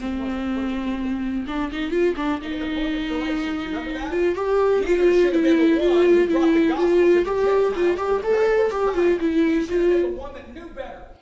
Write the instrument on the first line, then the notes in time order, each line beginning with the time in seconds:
viola
0.00 C4
1.47 D4
1.72 D#4
1.90 F4
2.16 D4
2.41 D#4
4.11 F4
4.35 G4
4.86 F4
5.32 E4
5.80 F4
6.28 E4
6.77 F4
7.25 G4
7.75 F4
7.97 G4
8.23 A4
8.71 G4
8.94 F4
9.20 E4
9.68 F4